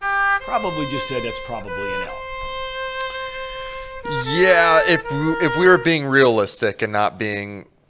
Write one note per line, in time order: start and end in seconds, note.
0.01 0.39 G4
0.39 1.64 C5
1.66 2.07 B4
2.07 4.03 C5
4.03 4.24 A#4
4.24 5.04 A4
5.04 5.87 A#4